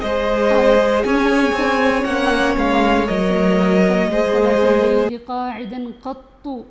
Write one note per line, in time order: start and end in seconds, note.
0.00 1.04 G#3
0.00 2.07 G#4
0.00 1.05 C5
0.00 1.02 D#5
1.04 1.52 C#4
1.04 4.10 C#5
1.04 2.04 G#5
1.52 2.03 C4
2.04 2.56 A#3
2.04 3.06 C#4
2.04 2.55 F#5
2.56 3.07 G#3
2.56 3.07 F5
3.06 4.07 F#3
3.06 4.08 A#4
3.06 5.09 D#5
4.07 5.09 G#3
4.07 5.09 G#4
4.07 5.09 C5